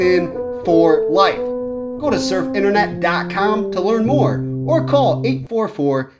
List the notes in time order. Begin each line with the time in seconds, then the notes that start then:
0.00 C4
0.33 B3
0.69 A3
1.34 B3
2.06 C4
2.75 F3
3.37 G3
4.05 C3